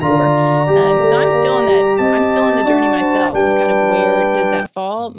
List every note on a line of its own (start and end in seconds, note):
0.00 0.68 D3
0.00 0.66 F4
0.00 1.98 D5
0.00 1.97 A#5
0.66 0.99 G3
0.66 2.65 G4
0.99 1.32 A3
1.32 1.66 A#3
1.67 1.98 G3
1.97 2.64 C4
1.97 2.65 D#5
1.97 3.30 A5
2.64 3.31 D4
2.64 3.31 F#4
2.64 2.98 D5
2.99 3.32 C5
3.31 4.66 G3
3.31 4.64 D4
3.31 4.66 B4
3.31 4.66 G5